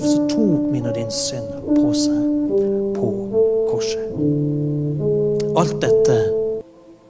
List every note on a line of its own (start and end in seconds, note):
0.00 0.80 D4
0.80 1.63 C#4
1.67 2.48 D4
2.48 3.31 G3
3.31 4.14 A3
4.16 4.98 D3
4.98 5.82 G#3
5.84 6.61 A3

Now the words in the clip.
som tok min og din synd på seg på korset. Alt dette